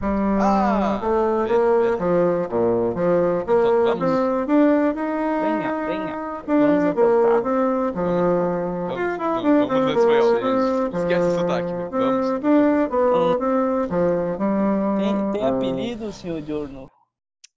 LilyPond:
\new Staff \with { instrumentName = "bassoon" } { \time 4/4 \tempo 4 = 121 g2 a4 ais4 | f4 ais,4 f4 ais4 | c'4 d'4 dis'2~ | dis'4 d'4 ais4 c'4 |
f2 f'8 e'8 d'8 c'8 | ais4 c'4 f2 | c'4 d'4 b4 c'4 | f4 g2 c4 | }